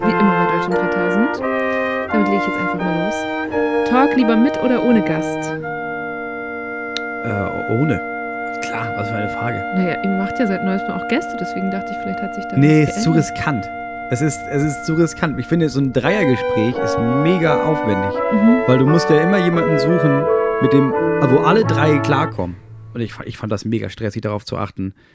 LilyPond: <<
  \new Staff \with { instrumentName = "trumpet" } { \time 4/4 \tempo 4 = 86 c''4 ais'4 dis''4 f''4 | g''4 gis''4 g''2 | f''1~ | f''1~ |
f''1~ | f''2. g''4 | fis''2 e''4 d''4 | e''8 d''8 cis''4 b'4 a'4 | }
  \new Staff \with { instrumentName = "horn" } { \time 4/4 a'4 f'4 c''4 ais'4~ | ais'1~ | ais'1~ | ais'1~ |
ais'1~ | ais'2. b'4 | cis''4 b'4. a'4. | b'4. a'4 gis'8 e'4 | }
  \new Staff \with { instrumentName = "trombone" } { \time 4/4 f'4 d'4 g'4 f'4 | dis'4 ais4 dis'2 | d'1~ | d'1~ |
d'1~ | d'1 | cis'4 d'4 e'4 fis'4 | e'2 d'4 cis'4 | }
  \new Staff \with { instrumentName = "tuba" } { \time 4/4 f4 ais4 c'4 d'4 | dis'4 d'4 dis'4 dis4 | ais1~ | ais1~ |
ais1~ | ais2. b4 | ais4 b4 cis'4 fis4 | gis4 a4 e4 a,4 | }
>>